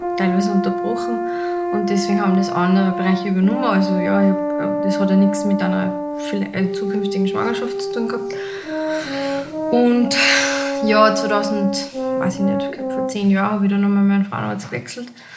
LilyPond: \new Staff \with { instrumentName = "horn" } { \time 4/4 \tempo 4 = 146 f'1~ | f'1~ | f'16 d'2.~ d'8.~ | d'1 |
g'1~ | g'4 dis'4 cis'4 dis'4 | cis'1~ | cis'4 c'4 cis'4 c'4 | }